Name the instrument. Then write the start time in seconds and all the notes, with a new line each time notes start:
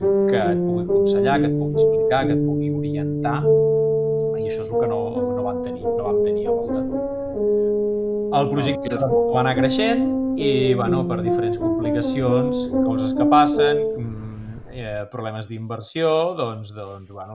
tuba
0.00 G3
0.43 F3
0.87 G3
1.31 D3
1.73 A3
2.21 D3
3.41 A3
4.71 A#3
5.14 B3
5.83 A#3
6.04 G#3
6.45 A#3
6.67 C4
6.91 C#4
7.34 G#3
8.64 C#4
9.08 A#3
9.54 C4
10.38 G#3
10.60 G3
10.86 F3
11.25 F4
11.61 E4
11.83 D4
12.02 C4
12.26 B3
12.72 C4
13.15 D4
13.54 A3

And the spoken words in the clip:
que et pugui aconsellar, que et pugui explicar, que et pugui orientar, i això és el que no, no vam tenir, no vam tenir a volta. El projecte Ah, va anar creixent i, bueno, per diferents complicacions, coses que passen, mm, eh, problemes d'inversió, doncs, doncs, bueno,